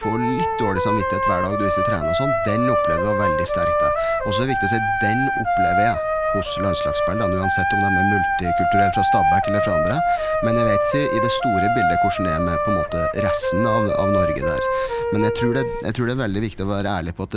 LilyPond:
\new Staff \with { instrumentName = "flute" } { \time 4/4 \tempo 4 = 121 a'4. b'8 c''4 d''4 | e''4 d''4 c''4 d''4 | e''8 c''8 g''2 f''4 | dis''4 d''2 g''4~ |
g''4 f''4 g''4 dis''4 | f''8 dis''8 d''4 c''4 f''4~ | f''8 dis''8 d''4 dis''8 d''8 c''4 | d''4 c''4 ais'2 | }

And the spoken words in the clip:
få litt dårlig samvittighet hver dag du ikke trener og sånn, den opplevde jeg var veldig sterk. Og så er det viktig å si den opplever jeg hos landslagsspillerne, uansett om de er multikulturelle fra Stabæk eller fra andre. Men jeg vet ikke i det store bildet hvordan det er med på en måte resten av, av Norge der. Men jeg tror, det, jeg tror det er veldig viktig å være ærlig på at